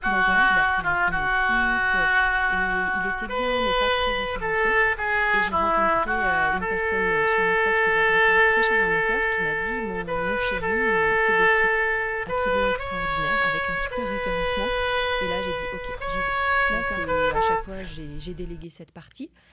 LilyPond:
\new Staff \with { instrumentName = "oboe" } { \time 4/4 \tempo 4 = 109 fis'4. f'8 fis'2~ | fis'2 b'2 | a'4 gis'4 e'4 fis'4 | a'1~ |
a'2~ a'16 b'4 a'8.~ | a'2~ a'16 b'4 cis''8.~ | cis''4~ cis''16 b'2~ b'8.~ | b'4 cis''2 b'8 a'8 | }